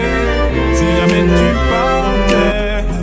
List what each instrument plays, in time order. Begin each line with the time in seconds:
0.00 cello C4, viola C4, violin G4 E5
0.25 cello B3, viola D4, violin D5
0.50 cello A3, viola E4, violin A4 C5
0.99 cello F3, viola F4
1.28 violin B4 D5
1.50 cello C4, viola G4, violin C5 E5
2.02 cello G3, violin B4 D5
2.27 viola F4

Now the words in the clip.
Si jamais tu partais,